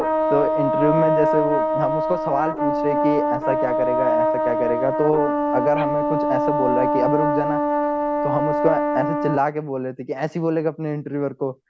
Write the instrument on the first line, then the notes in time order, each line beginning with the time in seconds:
trombone
0.00 D#4
2.56 D4
3.41 D#4
5.14 D4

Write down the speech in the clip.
तो इंटरव्यू में जैसे वो, हम उसको सवाल पूछ रहे कि ऐसा क्या करेगा, ऐसा क्या करेगा? तो अगर हमें कुछ ऐसा बोल रहा है कि, अब रुक जाना। तो हम उसको ऐसे चिल्ला के बोल रहे थे कि, ऐसे बोलेगा अपने इंटरव्यूअर को।